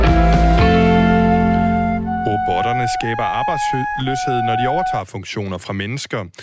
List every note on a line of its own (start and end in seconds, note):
0.00 2.00 F5
2.04 3.00 F#5
3.00 4.00 G#5
4.04 5.00 F#5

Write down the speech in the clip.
Robotterne skaber arbejdsløshed, når de overtager funktioner fra mennesker.